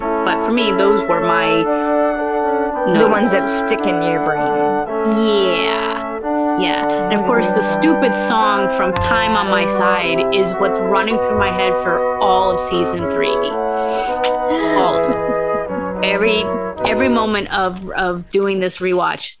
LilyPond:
<<
  \new Staff \with { instrumentName = "flute" } { \time 4/4 \tempo 4 = 111 a'4 e''2 fis''4~ | fis''4 g''2 fis''4~ | fis''4 e''2~ e''8 fis''8~ | fis''4. g''2~ g''8~ |
g''8 a''4 d''4 e''4.~ | e''8 dis''2.~ dis''8 | cis''4 fis''2 e''4 | dis''4 cis''8 b'8 cis''4 b'4 | }
  \new Staff \with { instrumentName = "horn" } { \time 4/4 e'4 a'4 cis''4 d''4 | a'4 b'4 a'2~ | a'1~ | a'4. b'2 c''8~ |
c''4. b'4 g'4 a'8~ | a'8 b'2. a'8 | gis'4 cis''4 b'2~ | b'2 ais'4 fis'4 | }
  \new Staff \with { instrumentName = "trombone" } { \time 4/4 cis'4 e'4 a'2 | d'2 e'2 | d'4 cis'2~ cis'8 d'8~ | d'2.~ d'8 e'8~ |
e'8 f'4 g'8 fis'8 e'4 fis'8 | e'8 fis'2.~ fis'8 | e'2 dis'4 gis'4~ | gis'4 cis'8 dis'8 e'4 dis'4 | }
  \new Staff \with { instrumentName = "bassoon" } { \time 4/4 a4 cis'4 a4 d'4~ | d'8 cis'8 b4 cis'4 d'4 | d4 a2~ a8 d'8~ | d'8 d4 g2 c'8~ |
c'8 f4 g4 c4 c'8~ | c'8 b2. c'8 | cis'8 b8 a4 b4 e4~ | e4 fis2 b,4 | }
>>